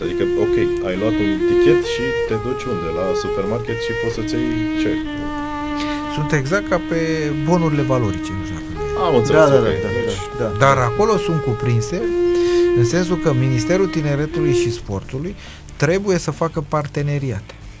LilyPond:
\new Staff \with { instrumentName = "viola" } { \time 4/4 \tempo 4 = 130 f'2 dis'4 f'4 | ais'4 gis'2. | ais'4 dis'2 d'4~ | d'2 dis'2~ |
dis'2. gis'4~ | gis'4 ais'4 gis'2~ | gis'2 f'2 | dis'2. f'4 | }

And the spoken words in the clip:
Adică, ok, ai luat un tichet și te duci unde? La supermarket și poți să-ți iei ce? Sunt exact ca pe bonurile valorice, nu știu dacă le... Am înțeles, Da, da, ok. da, da, deci, da, da. Dar acolo sunt cuprinse în sensul că Ministerul Tineretului și Sportului trebuie să facă parteneriate.